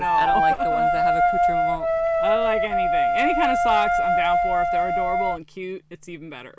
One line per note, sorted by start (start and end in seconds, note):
0.00 0.25 A5
0.25 0.55 G5
0.58 1.78 F5
1.78 2.68 E5
2.69 5.37 F5